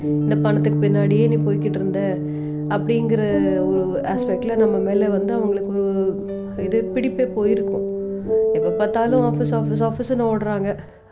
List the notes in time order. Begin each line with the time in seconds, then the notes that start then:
0.00 D3
3.31 D4
3.72 C#4
4.13 B3
4.54 A3
4.89 G3
6.60 F#3
7.42 G3
8.27 A3
9.06 D3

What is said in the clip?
இந்த பணத்துக்கு பின்னாடியே நீ போய்கிட்டு இருந்த அப்படிங்கிற ஒரு ஆஸ்பெக்டில் நம்ம மேலே வந்து அவங்களுக்கு ஒரு இது பிடிப்பே போயிருக்கும். எப்போ பார்த்தாலும் ஆஃபீஸ் ஆஃபீஸ் ஆஃபீஸ்னு ஓடுறாங்க.